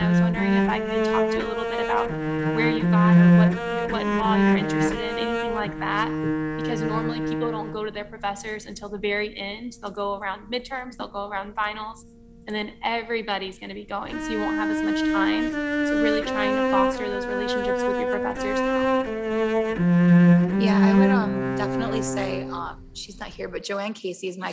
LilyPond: \new Staff \with { instrumentName = "cello" } { \time 4/4 \tempo 4 = 85 f8 g8 a4 ais4 dis4 | f4 ais8 gis8 g8 dis8 ais4 | dis2. ais4~ | ais1~ |
ais1 | dis'2 d'4 c'4 | b2 c'4 a4 | f4 g4 c2 | }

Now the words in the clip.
I was wondering if I could talk to you a little bit about where you got or what you what law you're interested in, anything like that. Because normally people don't go to their professors until the very end. They'll go around midterms, they'll go around finals, and then everybody's going to be going. So you won't have as much time. So really trying to foster those relationships with your professors now. Yeah, I would um definitely say uh, she's not here, but Joanne Casey is my